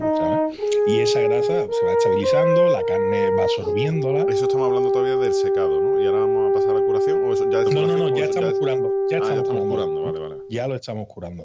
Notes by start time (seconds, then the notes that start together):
0.00 D#4
0.58 G#4
1.68 A#4
2.22 C5
2.77 A#4
3.63 G#4
3.91 G4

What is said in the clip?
¿sabes? Y esa grasa se va estabilizando, la carne va absorbiéndola. Eso estamos hablando todavía del secado, ¿no? Y ahora vamos a pasar a la curación. ¿O eso ya es No, no, curación, no, o ya eso estamos es- curando. Ya Ah, estamos, ya estamos curando. curando, vale, vale. Ya lo estamos curando.